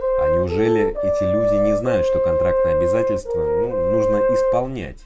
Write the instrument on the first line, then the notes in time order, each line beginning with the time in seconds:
horn
0.00 C5
0.47 A4
0.95 D5
1.84 C5
3.25 A#4
3.70 C5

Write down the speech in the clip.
А неужели эти люди не знают, что контрактные обязательства ну, нужно исполнять?